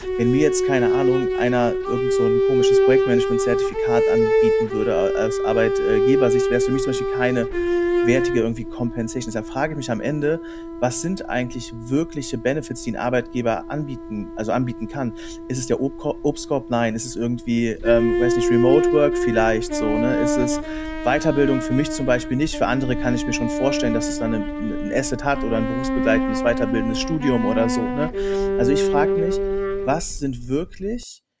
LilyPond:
\new Staff \with { instrumentName = "viola" } { \time 4/4 \tempo 4 = 64 fis'2 g'2 | a'4 g'2. | f'4 e'2.~ | e'1~ |
e'2. f'4~ | f'4 d'4 dis'2 | d'2. c'4~ | c'4 b4 g2 | }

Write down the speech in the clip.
Wenn mir jetzt, keine Ahnung, einer irgend so ein komisches Projektmanagement-Zertifikat anbieten würde als Arbeitgebersicht, wäre es für mich zum Beispiel keine wertige irgendwie Compensation. Deshalb frage ich mich am Ende, was sind eigentlich wirkliche Benefits, die ein Arbeitgeber anbieten, also anbieten kann? Ist es der Ob Obstkorb? Nein. Ist es irgendwie, ähm, weiß nicht, Remote Work vielleicht so, ne? Ist es Weiterbildung für mich zum Beispiel nicht? Für andere kann ich mir schon vorstellen, dass es dann eine, ein Asset hat oder ein berufsbegleitendes weiterbildendes Studium oder so, ne? Also ich frage mich, was sind wirklich